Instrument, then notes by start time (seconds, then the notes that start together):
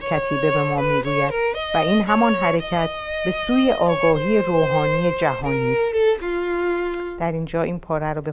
violin
0.00 C#5
0.77 B4
1.04 C#5
1.29 A#4
1.54 D#5
2.06 C#5
2.59 D#5
3.88 C#5
4.14 C5
5.44 A#4
5.92 A4
6.20 F4